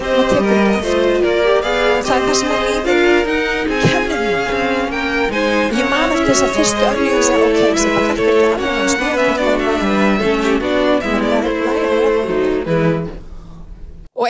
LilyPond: <<
  \new Staff \with { instrumentName = "violin" } { \time 4/4 \tempo 4 = 147 dis''2. d''4 | f''4 dis''2 f''4 | fis''4 gis''4 f''2 | g''4 gis''4 fis''4 e''4 |
dis''4 cis''4. d''8 e''4 | cis''4 fis''4. e''8 d''8 e''8~ | e''2 d''4 e''8 d''8 | c''2. b'4 | }
  \new Staff \with { instrumentName = "violin" } { \time 4/4 c''4 ais'4 c''4 ais'4 | d''4 c''2 ais'4~ | ais'4 gis'2. | ais'4 c''4 cis''4~ cis''16 gis'16 cis''8~ |
cis''8 c''8 gis'4 a'4 b'4 | a'4 cis''4 b'4 fis'4 | b'4 a'8 g'8 fis'4 e'4~ | e'2 dis'4 e'4 | }
  \new Staff \with { instrumentName = "viola" } { \time 4/4 g'2 f'4. g'8 | gis'4 g'4 gis'4 f'4 | dis'2 cis'2~ | cis'4 dis'4 cis'8 dis'8 e'8 fis'8 |
gis'4 e'2.~ | e'4 cis'4 d'8 cis'8 d'4~ | d'4 cis'4 d'4 b4 | a2 fis4 gis4 | }
  \new Staff \with { instrumentName = "cello" } { \time 4/4 c'4 g4 a4 ais4 | b4 c'2 d'4 | dis'4 c'4 cis'4 c'4 | ais4 gis4 ais8 c'8 cis'4 |
gis4 cis'8 b8 a4 gis4 | a4 ais4 b4. a8 | g4 a4 b4 gis4 | a2. e4 | }
>>